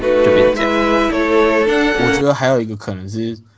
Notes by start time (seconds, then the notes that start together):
0.00 A3 D#4 F#4 B4
0.53 G#3 E4 B4 E5
1.11 A3 A4 C#5
1.66 D4 F#5
1.94 A#3 C#4